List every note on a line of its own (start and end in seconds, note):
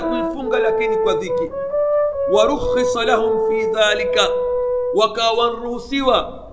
0.00 0.41 E4
0.43 1.26 A4
1.26 1.47 B4
1.50 1.70 C#5
1.70 2.12 D5
2.12 2.54 C#5
2.55 2.98 B4
2.98 3.83 A4
3.85 5.02 B4